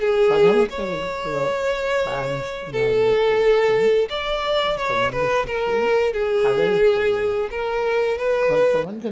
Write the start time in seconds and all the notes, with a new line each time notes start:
0.00 G#4
0.69 C#5
2.72 A4
4.09 D5
4.77 C#5
5.12 B4
5.46 A#4
6.13 G#4
7.50 A#4
8.18 B4